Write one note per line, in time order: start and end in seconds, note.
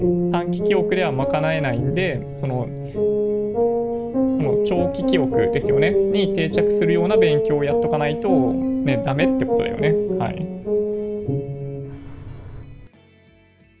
0.00 0.58 F3
0.58 1.18 G#3
1.18 1.77 C#4
1.77 2.95 C#3
2.95 3.54 G#3
3.54 4.13 A#3
4.13 4.42 C4
4.42 4.72 G#3
4.76 5.01 C#4
5.01 5.31 C4
5.31 5.61 A#3
5.62 5.91 G#3
5.91 6.50 G3
6.53 7.09 G#3
7.09 7.68 A3
7.68 8.27 A#3
8.27 8.86 C4
8.87 9.16 C#4
9.19 9.48 C4
9.48 9.77 A#3
9.77 10.07 G#3
10.07 10.65 F#3
10.65 11.24 G#3
11.27 11.87 C#3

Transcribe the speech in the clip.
短期記憶では賄えないんで、その、その長期記憶ですよね。に定着するような勉強をやっとかないと、ね、ダメってことだよね。はい。